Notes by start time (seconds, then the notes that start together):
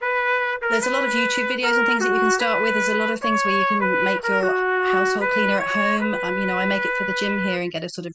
0.01 B4
0.61 A#4
0.81 B4
1.62 A#4
2.00 F#4
2.39 B4
3.21 C#5
3.80 B4
4.23 A#4
4.42 F#4
5.20 B4
5.58 C#5
6.00 B4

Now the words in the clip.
there's a lot of YouTube videos and things that you can start with. There's a lot of things where you can make your household cleaner at home. Um, you know, I make it for the gym here and get a sort of